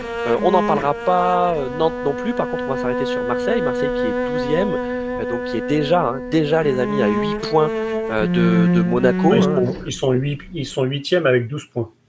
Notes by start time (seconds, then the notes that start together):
0.00 A#3
0.37 G#3
0.81 A#3
1.54 B3
6.63 G#3
7.40 A3
8.20 F3
8.95 F#3